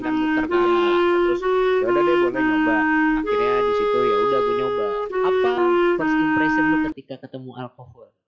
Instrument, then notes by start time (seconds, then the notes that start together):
clarinet
0.00 D#4
0.48 F4
1.39 F#4
1.85 F4
2.32 D#4
3.23 G#4
5.09 F#4
5.54 F4
5.98 D#4